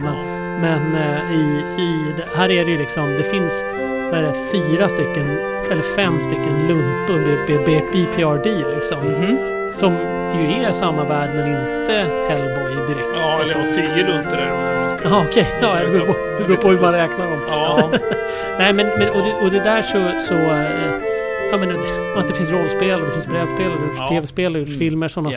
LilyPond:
<<
  \new Staff \with { instrumentName = "trumpet" } { \time 4/4 \tempo 4 = 80 c''2. d''4~ | d''4 e''8 d''2~ d''8 | c''2. d''4 | e''4 f''2.~ |
f''4 d''4 g''4 f''4 | dis''2 d''2 | e''4 f''8 a''8 g''4 f''4 | e''4 d''2 c''4 | }
  \new Staff \with { instrumentName = "horn" } { \time 4/4 a'2. ais'4 | b'4 c''2 b'4 | g'4 a'8 ais'8 f'2 | g'4 a'2 ais'4 |
c''4 ais'2 a'4 | ais'4 c''4 ais'2~ | ais'4 c''4 d''8 e''8 a'8 b'8 | c''2 b'4 g'4 | }
  \new Staff \with { instrumentName = "cello" } { \time 4/4 f'1 | g'2 a'4 g'8 f'8 | e'4 f'4 c'8 a8 ais4~ | ais4 c'2 d'4 |
c'8 f'4. dis'8 d'8 c'4 | g'4 f'2. | g'4 f'4. e'8 f'8 g'8 | a'2 g'8 f'8 e'4 | }
  \new Staff \with { instrumentName = "tuba" } { \time 4/4 f2. ais4 | g4 c'4 f4 g4 | c4 f8 g8 a8 f8 ais8 a8 | g4 f2 ais4 |
a4 ais4 dis4 f4 | g4 a4 ais2 | a8 g8 a4 b8 cis'8 d'4 | a8 g8 f8 d8 g4 c4 | }
>>